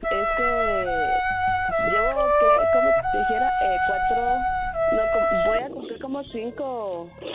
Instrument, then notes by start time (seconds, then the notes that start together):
flute
0.03 E5
0.84 F#5
1.70 E5
2.15 D5
2.57 E5
3.01 F#5
4.73 E5